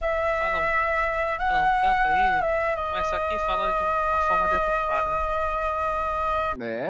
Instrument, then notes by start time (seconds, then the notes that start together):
flute
0.01 E5
1.39 F#5
2.41 E5
2.76 D#5